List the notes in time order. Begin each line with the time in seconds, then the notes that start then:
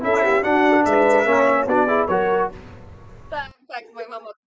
0.00 C#4 E4 A4 E5
0.22 G4
0.42 D4 F#4 F#5
0.85 G#3 B4 E5
1.24 A#3 C#4 C#5
1.66 B3 D4 F#4 D5
1.86 E4 G#4
2.07 F#3 F#4 A#4 C#5